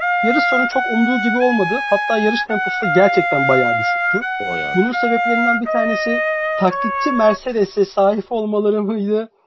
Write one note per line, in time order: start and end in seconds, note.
0.00 0.71 F5
0.71 1.40 F#5
1.40 2.45 G#5
2.48 2.82 F#5
2.82 4.21 F5
4.21 4.91 F#5
4.92 5.62 F5
5.65 6.69 D#5
6.69 7.40 C#5